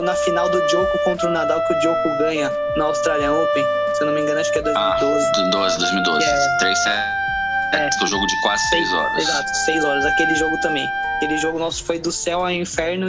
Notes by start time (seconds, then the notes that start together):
0.00 D5
1.17 E5
2.34 D5
4.63 E5
5.79 F5
6.93 G5
8.11 A5
9.24 G5